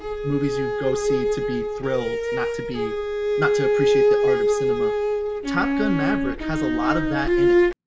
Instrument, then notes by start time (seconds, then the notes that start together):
viola
0.00 G#4
1.83 A#4
2.74 G#4
5.43 C#4
6.40 D#4
7.26 F4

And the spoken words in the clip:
movies you go see to be thrilled, not to be not to appreciate the art of cinema. Top Gun Maverick has a lot of that in it.